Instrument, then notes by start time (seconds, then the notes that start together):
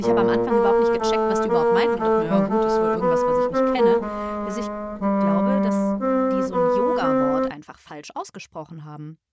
bassoon
0.02 A#2
0.48 A#3
0.98 A3
1.47 A#3
1.98 A3
2.29 G3
2.49 A3
2.99 B3
3.52 C4
3.76 A#3
4.00 G#3
5.00 G3
5.99 C4
6.52 B3
7.00 C4